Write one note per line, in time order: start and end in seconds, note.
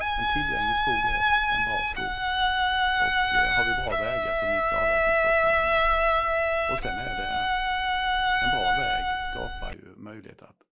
0.00 1.94 G#5
1.95 3.89 F#5
3.91 6.81 E5
6.81 9.72 F#5